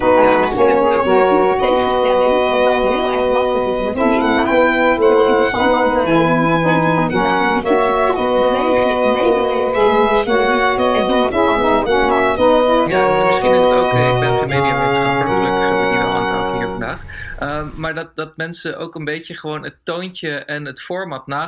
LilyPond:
<<
  \new Staff \with { instrumentName = "violin" } { \time 4/4 \tempo 4 = 114 b'4 cis''2 dis''4~ | dis''2.~ dis''8 e''8 | fis''8 g''4 fis''2 gis''8~ | gis''4. fis''4 e''4 dis''8~ |
dis''2~ dis''8 e''4 fis''8~ | fis''8 dis''4 e''4 fis''8 e''8 dis''8~ | dis''8 cis''4 dis''2 f''8~ | f''4 fis''2. | }
  \new Staff \with { instrumentName = "saxophone" } { \time 4/4 fis'4. gis'8 ais'4 b'4~ | b'2.~ b'8 a'8~ | a'8 b'4 c''4 b'4.~ | b'4. ais'4 cis''4 b'8~ |
b'2.~ b'8 cis''8~ | cis''4 b'8 gis'4 fis'4 b'8~ | b'8 ais'4 b'4. ais'8 gis'8~ | gis'4 ais'2. | }
  \new Staff \with { instrumentName = "saxophone" } { \time 4/4 dis'4 cis'4 fis'2~ | fis'2.~ fis'8 e'8~ | e'2~ e'8 dis'4 e'8~ | e'8 dis'4 cis'4 fis'4.~ |
fis'2~ fis'8 gis'4 fis'8~ | fis'4. e'8 dis'8 cis'4 dis'8 | e'8 fis'2. cis'8~ | cis'1 | }
  \new Staff \with { instrumentName = "tuba" } { \time 4/4 b4 ais4 fis4 b4~ | b2.~ b8 c'8~ | c'8 b4 a4 b4 e8~ | e4. fis4 ais4 b8~ |
b4. ais4 gis4 ais8~ | ais8 b4 cis'8 b8 ais4 b8~ | b8 fis4 b4 b,4 cis8~ | cis4 fis2. | }
>>